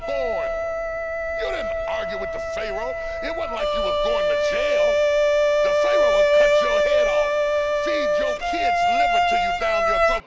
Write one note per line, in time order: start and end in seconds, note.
0.00 3.59 E5
3.59 8.39 D5
8.41 9.59 F5
9.59 10.19 E5